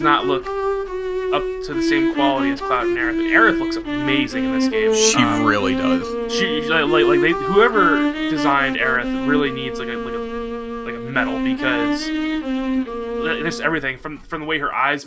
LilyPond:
\new Staff \with { instrumentName = "viola" } { \time 4/4 \tempo 4 = 140 e'8 fis'8 g'4 fis'2 | e'4 d'8 cis'8 g'8 f'8 e'4~ | e'4 d'4 c'4 a4 | d'4 c'4 ais2 |
f'4 g'4 d'4 dis'8 d'8 | c'8 ais8 c'4 ais2~ | ais2 c'4 d'4 | dis'4 c'4 ais2 | }